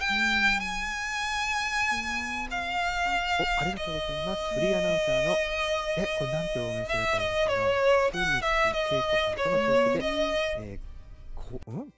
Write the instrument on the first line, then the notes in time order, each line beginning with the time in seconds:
violin
0.00 G5
0.60 G#5
2.51 F5
3.76 D#5
6.89 E5
7.19 D#5
7.48 C#5
8.13 F#5
8.41 E5
8.73 D#5
9.37 C#5
10.00 D#5